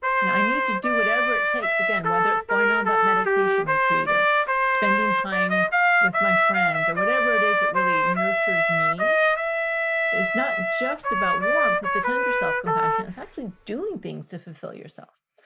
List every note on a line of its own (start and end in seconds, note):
0.02 0.83 C5
0.83 1.61 D5
1.61 2.02 E5
2.04 2.45 A4
2.49 2.85 A#4
2.85 3.25 A4
3.25 3.66 G4
3.66 4.06 C5
4.06 4.47 D5
4.47 5.28 C5
5.31 5.49 D5
5.49 5.70 D#5
5.71 6.12 F5
6.13 6.54 E5
6.54 6.74 F5
6.74 6.94 E5
6.95 7.74 D5
7.74 8.15 C5
8.15 8.97 E5
8.98 9.36 D#5
9.36 10.99 E5
11.03 11.40 C#5
11.40 11.81 D5
11.83 12.03 C#5
12.03 12.64 B4
12.66 13.07 A4